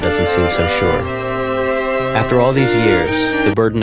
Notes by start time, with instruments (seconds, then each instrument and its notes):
0.00 cello D4, viola A4, violin D5 F5
0.26 cello C4
0.51 cello B3, viola G4
1.00 cello C4, violin C5 E5
2.54 cello D4, viola F4, violin A#4 F5
3.03 viola D#4, cello D#4, violin G5
3.31 viola D4